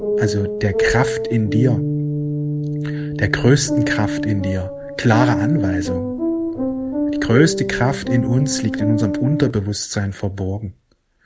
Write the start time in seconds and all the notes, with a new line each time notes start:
0.00 G#3
0.71 A3
1.45 D3
3.67 D4
4.38 C#4
5.11 D4
5.85 B3
6.18 E4
6.57 C4
6.92 D4
7.29 G3
8.05 C4
8.79 D4